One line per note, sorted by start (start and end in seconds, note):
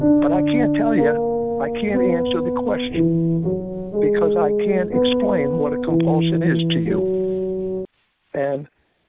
0.00 0.97 D4
0.97 1.93 A#3
1.93 2.91 B3
2.94 3.43 E3
3.44 3.92 F#3
3.92 4.90 G#3
4.92 5.87 B3
5.87 6.85 E3
6.88 7.85 F#3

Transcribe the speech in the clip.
But I can't tell you. I can't answer the question because I can't explain what a compulsion is to you. And